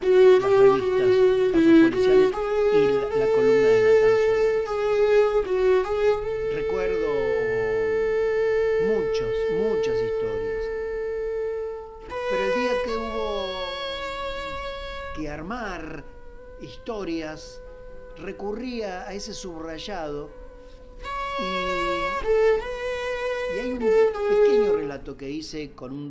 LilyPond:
\new Staff \with { instrumentName = "viola" } { \time 4/4 \tempo 4 = 77 fis'8 g'8 fis'4 e'8 fis'8 gis'4 | a'2 gis'4 fis'8 gis'8 | a'1~ | a'2.~ a'8 b'8~ |
b'8 cis''2. b'8~ | b'1~ | b'2. cis''4~ | cis''8 a'8 b'4. a'8 gis'4 | }